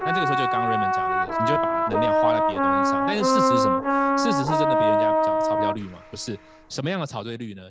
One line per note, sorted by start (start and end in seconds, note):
0.00 1.28 F#4
1.28 1.92 E4
1.93 2.54 D#4
2.54 3.18 C#4
3.19 3.82 C4
3.82 4.46 C#4
4.50 5.77 D#4